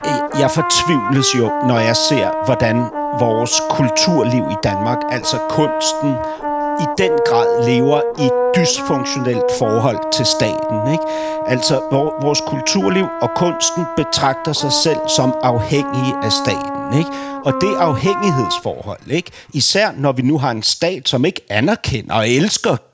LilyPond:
\new Staff \with { instrumentName = "trombone" } { \time 4/4 \tempo 4 = 103 d'8 dis'8 f'4 g'8 d'8 dis'4~ | dis'4 d'4 dis'2 | d'4 dis'2 d'4 | ais2 b4 cis'4 |
b8 cis'8 dis'2.~ | dis'2 e'2~ | e'4 d'8 dis'4. cis'4~ | cis'2 c'4 f'4 | }